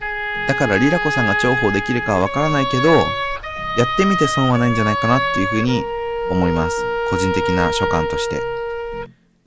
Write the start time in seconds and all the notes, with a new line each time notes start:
0.00 G#4
2.24 C#5
3.42 D#5
4.53 C#5
5.67 A#4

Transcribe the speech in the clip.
だからリラコさんが重宝できるかはわからないけど、やってみて損はないんじゃないかなっていうふうに思います。個人的な所感として。